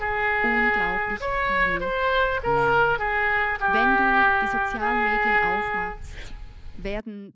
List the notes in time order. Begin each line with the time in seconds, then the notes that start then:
0.00 G#4
1.20 C#5
1.80 C5
2.43 A#4
2.98 G#4
3.60 G4
4.79 G#4